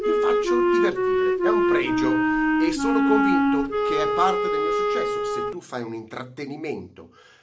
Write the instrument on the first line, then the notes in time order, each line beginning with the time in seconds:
clarinet
0.00 G#4
0.44 F4
0.92 F#4
1.37 F4
1.83 D#4
2.75 C#4
3.69 G#4